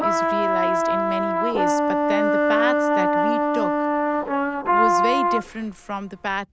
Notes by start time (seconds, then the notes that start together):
0.00 E4
1.57 D4
4.27 C#4
4.66 F4